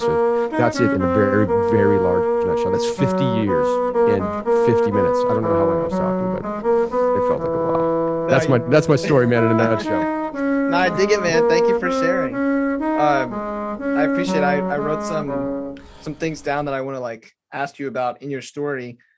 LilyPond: \new Staff \with { instrumentName = "bassoon" } { \time 4/4 \tempo 4 = 122 ais4 dis'8 cis'8 c'4 ais4~ | ais2 fis4 b4 | ais8 gis8 ais4 b4 e4 | fis4 gis8 ais8 b4 e4~ |
e2. e'4 | dis'4 cis'4 gis4 ais4 | c'4 cis'4 dis'4 gis4 | cis'4 fis4 gis4 cis4 | }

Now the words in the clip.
So that's it in a very very large nutshell. That's 50 years in 50 minutes. I don't know how long i was talking but it felt like a while no, that's my that's my story, man, in a nutshell. no, I dig it, man. Thank you for sharing. Um, I appreciate. It. I I wrote some some things down that I want to like ask you about in your story.